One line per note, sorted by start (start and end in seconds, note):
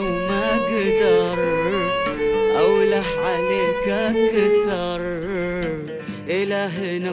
0.00 0.84 C#5
0.84 1.27 A4
1.31 1.70 B4
1.70 2.13 C#5
2.17 3.01 A4
3.01 4.10 B4
4.12 4.33 A4
4.33 4.77 G#4